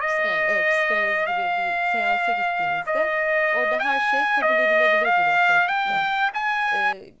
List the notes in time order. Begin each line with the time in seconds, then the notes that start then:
0.00 D#5
1.26 F5
2.86 D#5
3.79 G#5
4.42 D#5
5.04 F5
5.67 G5
6.34 G#5